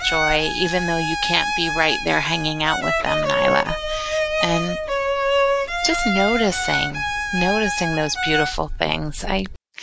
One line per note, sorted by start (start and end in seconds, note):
0.00 0.38 F#5
0.38 2.62 G#5
2.65 2.82 F#5
2.82 3.02 E5
3.06 3.24 D#5
3.24 3.65 C#5
3.66 4.88 D#5
4.88 5.67 C#5
5.67 6.49 F5
6.51 6.92 F#5
6.94 8.14 G#5
8.14 8.55 F#5